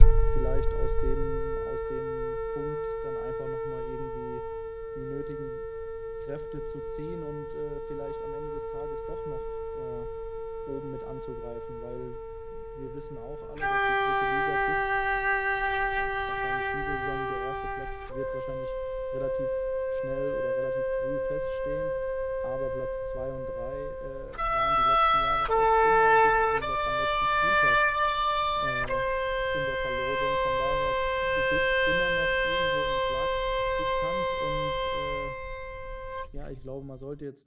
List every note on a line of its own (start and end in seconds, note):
0.00 13.57 A4
13.60 18.09 G4
18.09 24.32 C5
24.37 25.49 E5
25.49 26.61 A4
26.61 28.87 D5
28.88 36.24 C5